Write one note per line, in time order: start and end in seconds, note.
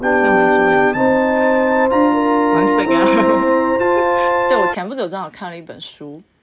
0.00 0.95 B3
0.00 0.95 D4
0.00 0.95 G4
0.00 0.93 G5
0.93 1.90 C4
0.93 1.89 D#4
0.93 2.13 C5
0.93 1.88 A5
1.89 2.83 D4
1.89 2.85 F4
1.89 3.79 A#5
2.13 2.85 A#4
2.83 3.78 C4
2.83 3.78 E4
2.83 4.75 C5
3.78 4.74 F4
3.78 4.75 A5